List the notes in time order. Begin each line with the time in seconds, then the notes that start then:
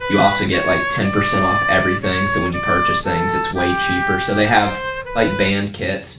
0.00 B4
0.51 C#5
1.02 D5
2.01 C#5
2.52 D5
3.03 A4
3.54 G4
4.54 C5
5.04 B4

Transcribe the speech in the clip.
You also get like 10% off everything. So when you purchase things, it's way cheaper. So they have like band kits.